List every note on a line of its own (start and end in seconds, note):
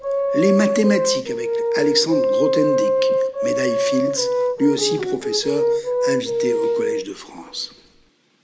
0.00 0.82 C#5
0.82 1.23 C5
1.26 2.08 A#4
2.08 3.33 C5
3.33 4.16 C#5
4.16 4.58 B4
4.58 4.77 A#4
4.77 4.98 G#4
4.98 5.19 F#4
5.21 5.42 G#4
5.42 5.83 A#4
5.83 6.25 B4
6.25 7.08 A#4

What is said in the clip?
les mathématiques avec Alexandre Grothendieck, médaille Fields, lui aussi professeur invité au Collège de France.